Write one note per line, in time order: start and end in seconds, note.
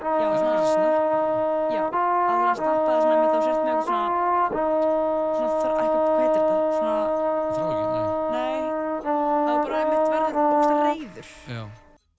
0.00 1.92 D#4
1.92 2.56 F4
2.57 3.86 D#4
3.86 4.50 F4
4.52 9.03 D#4
9.03 9.68 D4
9.68 10.32 D#4
10.32 10.97 D4